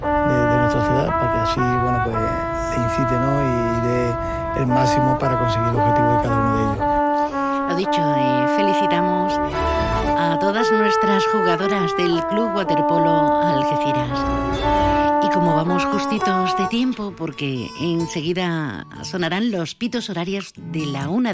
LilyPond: \new Staff \with { instrumentName = "trombone" } { \time 4/4 \tempo 4 = 115 d'2 e'4 fis'4 | e'1~ | e'4 d'4 e'4 d'4 | cis'4 d'4 cis'4 d'4~ |
d'2~ d'16 e'4 d'8.~ | d'16 a'2 g'4 e'8.~ | e'16 d'2~ d'8. cis'4 | d'2 cis'4 fis'4 | }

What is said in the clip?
de- de nuestra ciudad para que así bueno pues le incite ¿no? y dé el máximo para conseguir el objetivo de cada uno de ellos. Lo dicho, felicitamos a todas nuestras jugadoras del Club Waterpolo Algeciras. Y como vamos justitos de tiempo, porque enseguida sonarán los pitos horarios de la una